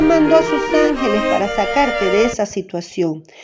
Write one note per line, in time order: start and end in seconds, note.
0.00 0.46 D#3
0.00 0.20 D#4
0.00 0.24 G4
0.00 0.94 A#4
0.24 0.46 F4
0.24 0.45 G#4
0.45 0.70 D#4
0.45 0.69 G4
0.45 0.93 A#4
0.69 0.93 D4
0.69 0.93 F4
0.93 1.41 C4
0.93 1.16 G4
0.93 1.43 C5
0.93 1.43 D#5
1.16 1.40 D#4
1.43 2.34 A#3
1.43 2.34 A#4
1.43 2.34 D5
1.43 2.34 F5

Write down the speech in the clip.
mandó a sus ángeles para sacarte de esa situación.